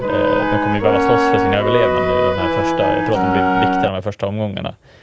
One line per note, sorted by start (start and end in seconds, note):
0.00 0.78 G#3
0.00 0.82 D#4
0.00 0.39 B4
0.00 0.78 B4
0.39 0.78 G#5
0.78 1.57 A#3
0.78 1.57 C#4
0.78 1.56 C#5
0.78 1.57 F#5
1.57 2.35 B3
1.57 2.35 F#4
1.57 3.13 B4
1.57 2.35 D#5
2.35 3.13 E3
2.35 2.75 E4
2.35 3.13 G#5
2.77 3.12 D#4
3.12 3.88 F#3
3.12 3.88 C#4
3.12 3.88 A#4
3.12 3.88 F#5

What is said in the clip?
Eh, de kommer ju behöva slåss för sin överlevnad nu de här första. Jag tror att de blir viktiga de här första omgångarna.